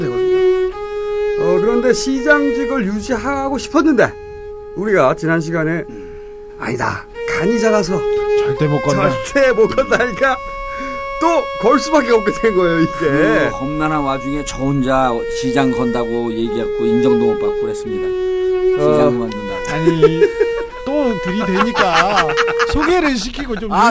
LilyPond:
\new Staff \with { instrumentName = "viola" } { \time 4/4 \tempo 4 = 84 fis'4 gis'2 ais'4 | gis'1~ | gis'2 ais'4 gis'4 | c''4 cis''2.~ |
cis''1~ | cis''4 ais'2 gis'4~ | gis'4 fis'2 b'4 | ais'4 b'2 ais'4 | }